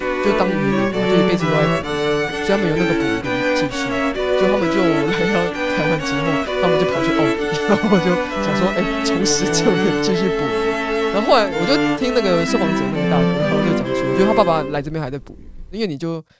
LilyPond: <<
  \new Staff \with { instrumentName = "violin" } { \time 4/4 \tempo 4 = 130 b'4. cis''8 d''4 e''4 | fis''2 g''8 fis''8 g''4 | fis''8 e''8 d''4 e''4 fis''4 | g''4 fis''8 e''8 d''4 e''4 |
fis''2 e''2 | fis''2 e''2~ | e''4 f''4 e''2 | d''2 c''2 | }
  \new Staff \with { instrumentName = "violin" } { \time 4/4 fis'4 g'4 a'4 b'8 cis''8 | d''4 a'2 b'4 | cis''4 b'4. a'4. | b'4 cis''4 b'4. a'8~ |
a'4 b'2 a'4~ | a'1~ | a'2. e'4 | a'4 g'8 f'8 e'2 | }
  \new Staff \with { instrumentName = "viola" } { \time 4/4 d'4. e'8 fis'4 g'4 | a'4 d'4 e'4 d'4 | cis'4 fis'4 e'4 d'4~ | d'4 cis'4 fis'4 e'4 |
d'2. cis'4 | d'2 cis'2~ | cis'4 d'4 c'2~ | c'4 b4 g2 | }
  \new Staff \with { instrumentName = "cello" } { \time 4/4 b8 a8 g4 fis4 e4 | d4 d'4 cis'4 b4 | ais4 b4 cis'4 d'4 | b4 ais4 b4 cis'4 |
d'4 b4 g4 a4 | d8 e8 fis8 d8 a2~ | a4 d4 a4 g4 | f4 g4 c2 | }
>>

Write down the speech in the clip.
就当渔民嘛，就一辈子都在捕鱼，所以他们有那个捕鱼的技技术。就他们就来到台湾之后，他们就跑去奥迪， 然后我就想说，哎、重拾就业，继续捕鱼。然后后来我就听那个受访者那个大哥，然后就讲说，就他爸爸来这边还在捕鱼，因为你就